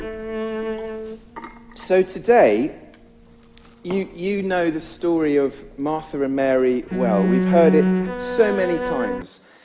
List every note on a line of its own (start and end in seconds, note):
0.00 1.14 A3
1.14 6.91 A#3
6.91 8.06 F#3
8.06 9.22 B3